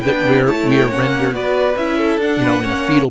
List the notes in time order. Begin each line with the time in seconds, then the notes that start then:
0.00 B3 D4 B4 G5
0.45 A3 E4 C#5 A5
0.69 G5
0.89 A#3 C#4 F#5
1.31 B3 F#4 B4 D5
1.76 C#4 E4 E5
1.97 A4
2.17 D4 F#5
2.42 B4
2.62 A#3 C#4 C#5